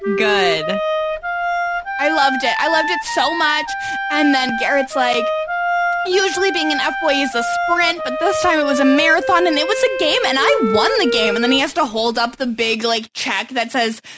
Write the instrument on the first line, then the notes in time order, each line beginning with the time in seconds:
clarinet
0.00 G4
0.56 D#5
1.21 F5
1.83 G5
2.42 A5
3.05 A#5
3.66 G5
4.90 D#5
5.46 F5
6.10 G5
7.32 F5
7.95 D#5
8.55 D5
9.18 C5
10.38 A4
11.00 A#4